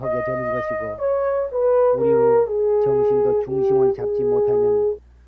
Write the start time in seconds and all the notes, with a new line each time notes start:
0.02 D#5
0.98 C#5
1.51 B4
1.97 A#4
2.47 G#4
3.47 G4
3.97 G#4